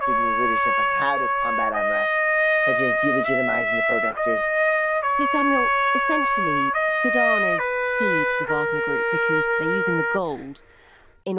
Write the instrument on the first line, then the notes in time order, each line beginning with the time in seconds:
trumpet
0.00 C#5
1.73 D#5
3.24 E5
4.16 D#5
5.02 C#5
6.74 D#5
7.58 B4
8.48 A#4